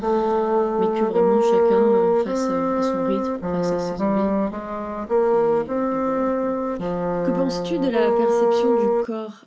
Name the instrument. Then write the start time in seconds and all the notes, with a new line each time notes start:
bassoon
0.00 A3
1.12 A#3
2.25 C4
3.41 F3
3.98 G3
4.50 G#3
5.08 A#3
5.67 C4
6.78 F3
7.91 A#3